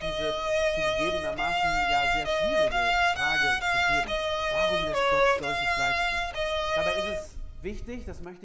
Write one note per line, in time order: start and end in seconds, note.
0.00 1.35 D#5
1.37 2.24 F5
2.24 2.69 D#5
2.71 3.15 F5
3.15 3.60 F#5
3.60 4.05 F5
4.07 4.93 D#5
4.93 5.38 C#5
5.42 6.33 F5
6.34 7.24 D#5